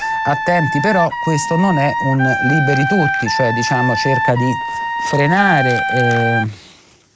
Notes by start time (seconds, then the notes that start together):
0.00 A5
1.10 A#5
2.18 G5
3.24 A5
4.34 A#5
5.37 G5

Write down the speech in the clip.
Attenti però, questo non è un liberi tutti, cioè diciamo cerca di frenare, eh,